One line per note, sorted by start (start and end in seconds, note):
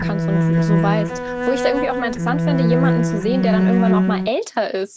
0.00 1.08 E3
1.08 2.15 B3
2.17 3.20 E3
3.20 4.28 F#3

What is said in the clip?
kannst und so weißt. Wo ich es irgendwie auch mal interessant fände, jemanden zu sehen, der dann irgendwann auch mal älter ist.